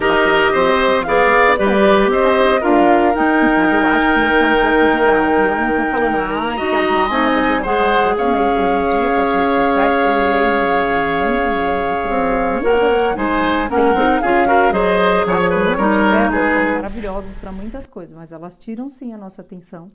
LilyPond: <<
  \new Staff \with { instrumentName = "flute" } { \time 4/4 \tempo 4 = 114 dis''2 f''4 d''4 | dis''4 f''4 g''2~ | g''1 | ais''4. gis''4 fis''4 f''8~ |
f''1~ | f''1 | fis''4 gis''4 fis''4 f''4 | dis''4 cis''2 b'4 | }
  \new Staff \with { instrumentName = "oboe" } { \time 4/4 ais'4 c''4 d''4 b'4 | c''4 ais'2.~ | ais'1~ | ais'8 dis''2 c''4 cis''8~ |
cis''1~ | cis''1~ | cis''4 c''4 ais'4 gis'8 ais'8 | c''4 cis''8 b'8 ais'4 gis'4 | }
  \new Staff \with { instrumentName = "clarinet" } { \time 4/4 g'2 gis'4 g'4~ | g'4 f'4 dis'2~ | dis'1~ | dis'8 fis'4 dis'4 gis'4.~ |
gis'1~ | gis'1 | ais'4 dis'4 cis'8 dis'8 f'8 fis'8 | gis'2 dis'2 | }
  \new Staff \with { instrumentName = "bassoon" } { \time 4/4 dis'4 c'4 b4 g4 | c'4 d'4 dis'2 | dis1~ | dis8 dis'4 c'4 gis4 cis'8~ |
cis'1~ | cis'2. c'4 | ais4 gis4 ais8 c'8 cis'4 | fis4 f4 g4 gis4 | }
>>